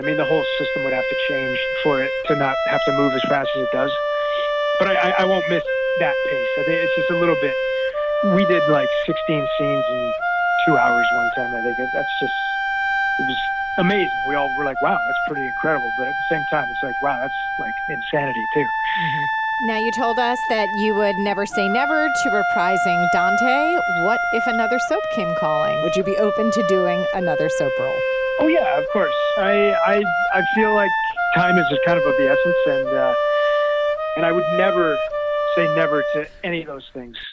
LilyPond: \new Staff \with { instrumentName = "clarinet" } { \time 4/4 \tempo 4 = 53 c''2 e''4 d''4~ | d''4 c''2 d''4 | dis''4 f''4 g''2~ | g''4 f''8 g''2~ g''8 |
a''2. f''4~ | f''2 dis''4 d''4 | c''4. d''8 e''8 f''16 g''16 a''8 f''8 | c''4 d''4 dis''4 d''4 | }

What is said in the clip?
I mean, the whole system would have to change for it to not have to move as fast as it does. But I, I won't miss that pace. I think it's just a little bit. We did like 16 scenes in two hours one time. I think that's just it was amazing. We all were like, "Wow, that's pretty incredible." But at the same time, it's like, "Wow, that's like insanity too." Now, you told us that you would never say never to reprising Dante. What if another soap came calling? Would you be open to doing another soap role? Oh yeah, of course. I I I feel like time is kind of of the essence, and uh, and I would never say never to any of those things